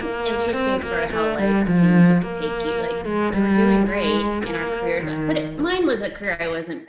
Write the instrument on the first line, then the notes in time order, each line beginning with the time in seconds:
cello
0.00 A#3
0.53 C4
0.82 A#3
1.11 A3
1.38 G3
1.67 F3
2.22 A#3
3.05 G#3
3.33 G3
3.86 G#3
4.43 A#3
5.02 D#3